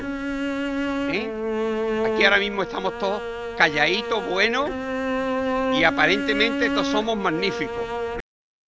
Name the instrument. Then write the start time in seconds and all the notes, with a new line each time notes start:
cello
0.00 C#4
1.15 A3
2.30 A#3
4.67 C4
5.85 C#4
7.02 A#3